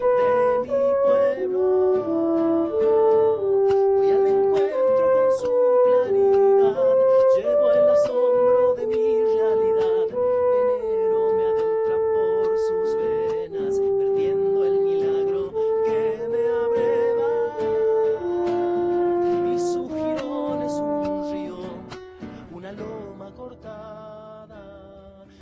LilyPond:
\new Staff \with { instrumentName = "horn" } { \time 4/4 \tempo 4 = 89 b'4 cis''4 fis'4 e'4 | a'4 g'2 c''4 | b'4 g'4 c''4 d''4 | b'4 a'2 b'4 |
a'1 | g'2. a'4 | ais'2 a'4 f'4~ | f'4. dis'8 d'2 | }